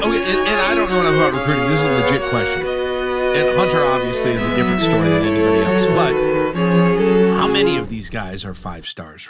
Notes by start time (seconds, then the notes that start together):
0.00 C#4 F4 C#5 G#5
0.23 D#4 F#4
0.45 F4 G#4
0.65 C#4 F4
0.88 D#4 F#4 F#5
1.10 C5
1.31 C#4 G#4 C#5 F5
1.76 B3
2.17 A#3 F#4 F#5
2.59 B3 B4
2.65 D#5
4.13 A3
4.36 G#3 B3 E5
4.58 F#3
4.78 E3 E4 A4
5.01 G#4 D5
5.22 A3 A4 C#5
5.65 F#3 F#4
5.86 E3
6.10 D#3 B4
6.52 F3 C#4 G#4 C#5
6.96 F#3 A4
7.20 F#4
7.41 C#3 G#4
7.62 F4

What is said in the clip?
Okay, and, and I don't know enough about recruiting. This is a legit question. And Hunter obviously is a different story than anybody else. But how many of these guys are five stars?